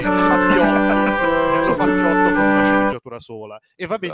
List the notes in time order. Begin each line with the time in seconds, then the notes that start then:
0.00 F#3 D4 A4 D5
0.29 C5
0.59 G3 G4 B4
1.18 E3 E4 C5
1.75 F#3 D4 A4
2.34 G3 G4 B4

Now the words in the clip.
ne hanno fatti otto, ne hanno fatti otto con una sceneggiatura sola e va Esatto.